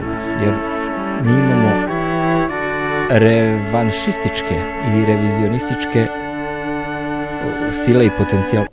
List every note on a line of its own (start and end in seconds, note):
0.00 0.60 A2
0.00 1.24 C#4
0.00 1.25 E4
0.00 1.24 A4
0.60 0.91 A3
0.95 1.23 G3
1.23 1.85 F#3
1.23 1.88 D4
1.23 1.86 A4
1.23 1.86 D5
1.86 2.48 E3
1.86 2.49 E4
1.86 2.48 G4
1.86 2.48 C#5
2.48 3.10 D3
2.48 3.11 F#4
2.48 8.02 A4
2.48 3.10 D5
3.10 5.57 A3
3.10 5.58 C#4
3.10 5.58 E5
5.58 6.19 D4
5.58 8.67 D4
5.58 8.06 F#5
6.20 7.41 D3
7.41 8.03 D4
8.02 8.64 B3
8.02 8.64 B4
8.02 8.67 G#5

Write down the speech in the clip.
nas. Jer mi imamo revanšističke i revizionističke sile i potencijal